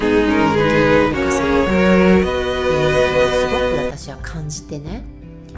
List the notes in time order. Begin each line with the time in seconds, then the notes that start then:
0.00 G#3 B3 D#4 G#4
0.26 C#4 A#4
0.52 G#4 B4
0.58 D#4
1.11 A#3 C#4 F#4 C#5
1.40 G#4
1.66 F#3 F#4 A#4
2.22 B3 B4 D#5